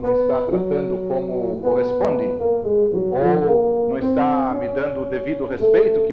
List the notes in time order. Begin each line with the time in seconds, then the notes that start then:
0.03 B3
0.51 F#3
1.62 B3
2.39 A#3
2.64 G#3
2.93 F#3
3.21 F3
3.45 A#3
4.01 C4
4.50 C#4
5.59 A3